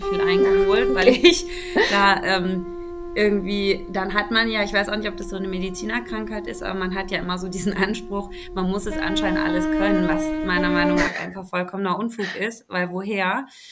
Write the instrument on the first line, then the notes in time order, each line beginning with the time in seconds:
viola
0.01 G4
1.11 F4
8.89 D#4
10.53 D4